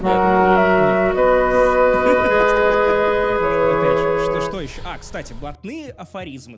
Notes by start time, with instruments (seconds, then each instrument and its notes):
0.00 bassoon F#3, clarinet F#4, oboe A#4, flute F#5
0.56 flute E5
1.13 bassoon B3, oboe B4, flute D#5
2.26 bassoon G#3, clarinet G#4
3.39 bassoon E3, flute C#5